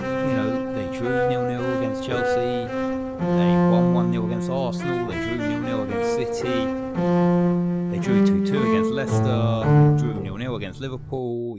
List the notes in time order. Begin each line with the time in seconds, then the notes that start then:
0.00 C4
1.04 B3
1.57 C4
2.13 B3
2.67 C4
3.19 F3
4.80 F4
5.12 E4
5.38 D4
5.62 C4
5.88 A#3
6.43 C4
6.95 F3
8.03 G3
8.56 A3
9.09 A2
9.63 D3